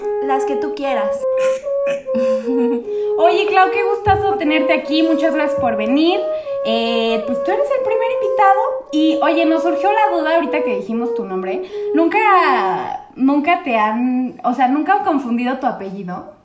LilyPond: \new Staff \with { instrumentName = "horn" } { \time 4/4 \tempo 4 = 149 gis'2 cis''4 c''4 | cis''4 c''4 ais'4 gis'4~ | gis'4 ais'4 gis'4 c''4 | cis''2. dis''4 |
cis''4 c''8 dis''8 cis''4 c''4~ | c''2 cis''2~ | cis''2 b'4 ais'4 | fis'4 gis'4 fis'2 | }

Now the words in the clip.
Las que tú quieras. Oye, Clau, qué gustazo tenerte aquí. Muchas gracias por venir. Eh, pues tú eres el primer invitado. Y oye, nos surgió la duda ahorita que dijimos tu nombre. Nunca, nunca te han, o sea, nunca han confundido tu apellido.